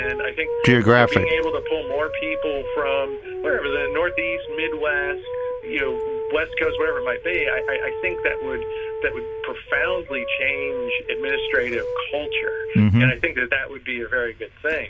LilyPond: \new Staff \with { instrumentName = "horn" } { \time 4/4 \tempo 4 = 149 gis'4 ais'4 b'2 | ais'8 b'8 cis''4. b'8 ais'8 gis'8 | fis'4 b'4 cis''4 ais'4 | fis'4 b'4 a'2 |
b'2 a'2~ | a'1 | b'4 cis''4 b'4. a'8~ | a'4 b'4 a'2 | }